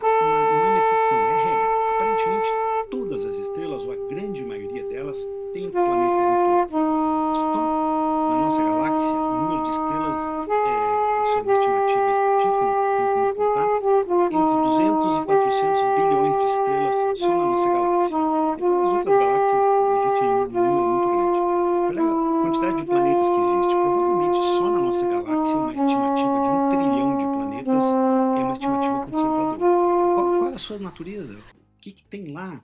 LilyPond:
\new Staff \with { instrumentName = "saxophone" } { \time 4/4 \tempo 4 = 63 a'2. g'4~ | g'2 f'4 dis'4~ | dis'2. gis'4 | g'2 gis'8 g'16 f'16 dis'4 |
g'2 f'4 dis'8 f'8 | g'4. f'4. e'4 | f'2~ f'8 dis'8 cis'4~ | cis'4 c'4 cis'8 dis'8 f'4 | }